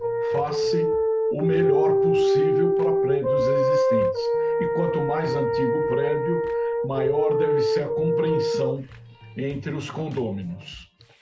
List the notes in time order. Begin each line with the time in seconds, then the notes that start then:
0.00 A#4
0.47 A4
1.38 G4
3.22 C5
4.14 A#4
6.93 A4
7.86 A#4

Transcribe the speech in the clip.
face o melhor possível para prédios existentes. E quanto mais antigo o prédio, maior deve ser a compreensão entre os condôminos.